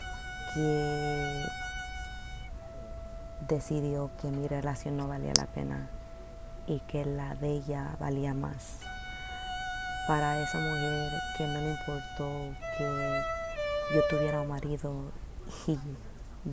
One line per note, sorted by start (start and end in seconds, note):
0.00 2.49 F#5
2.49 8.80 E5
8.80 12.59 F#5
12.61 13.55 E5
13.55 14.50 D5